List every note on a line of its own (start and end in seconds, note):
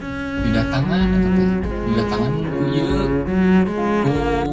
0.00 0.81 C#4
0.83 1.62 F#3
1.62 2.43 G#3
2.48 3.26 C#3
3.26 3.66 F#3
3.66 4.07 G#3
4.07 4.46 A#3